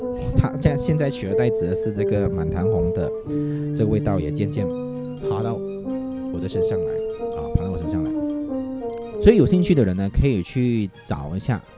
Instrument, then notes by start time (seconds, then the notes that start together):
tuba
0.00 B3
0.32 C4
0.62 B3
1.28 A3
1.95 G3
2.59 A3
3.25 D3
4.55 B3
5.21 G3
5.84 C4
6.52 A3
7.19 A#3
7.83 D#4
8.14 D4
8.48 C4
8.80 A#3
9.11 G#3